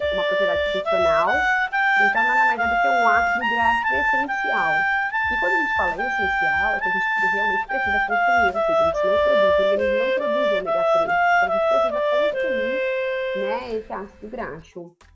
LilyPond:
\new Staff \with { instrumentName = "clarinet" } { \time 4/4 \tempo 4 = 141 d''2 e''4 fis''4 | g''4 a''4 f''2 | ais''4 a''4 g''2 | a''2 g''2 |
a''2 g''4 f''4 | e''4 d''2 c''4 | d''4 e''4 f''4 e''4 | d''4 c''2. | }